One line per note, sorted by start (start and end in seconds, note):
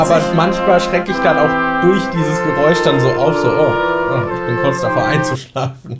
0.00 1.08 F3
0.00 1.06 G#3
0.00 1.05 C4
0.00 1.06 F4
1.06 2.15 E3
1.06 2.15 C4
1.06 2.14 G4
1.06 3.20 C5
2.14 2.69 F3
2.14 4.83 F4
2.14 3.19 A4
2.70 3.22 D#3
3.19 3.74 D3
3.19 4.26 A#4
3.19 4.29 D5
3.74 4.27 E3
4.26 5.35 F3
4.26 4.79 A4
4.26 5.35 C5
4.82 5.35 D#4
4.82 5.35 G4